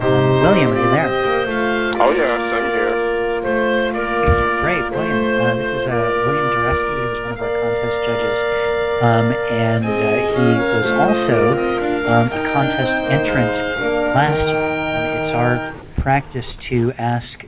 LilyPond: <<
  \new Staff \with { instrumentName = "oboe" } { \time 4/4 \tempo 4 = 122 c''4. d''8 dis''4 f''4 | d''2. c''4 | d''2 c''2 | d''2. f''4~ |
f''1 | gis''4 f''4. dis''8 d''8 dis''8 | f''4 g''2 f''4~ | f''4 g''2. | }
  \new Staff \with { instrumentName = "clarinet" } { \time 4/4 g'2 c''2 | ais'2. c''4 | ais'2 c''2 | ais'2. d''4~ |
d''1 | dis''4. cis''8 c''4 ais'4~ | ais'2 c''2 | ais'1 | }
  \new Staff \with { instrumentName = "horn" } { \time 4/4 dis'4. f'8 g'4 f'4~ | f'1~ | f'1~ | f'2. ais'4~ |
ais'1 | gis'4. ais'8 f'2~ | f'8 d'8 dis'2. | d'4 dis'2. | }
  \new Staff \with { instrumentName = "double bass" } { \time 4/4 c4 c'4. ais8 a4 | ais2. a4 | ais2 a2 | ais1~ |
ais1 | c'4 cis'4 a4 ais8 c'8 | d'8 ais8 dis'8 d'8 c'8 ais8 gis4 | ais4 dis2. | }
>>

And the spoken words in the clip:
Um, William, are you there? Oh yes, I'm here. Great, William. Uh, this is uh, William Doreski, who was one of our contest judges, um, and uh, he was also um, a contest entrant last year. Um, it's our practice to ask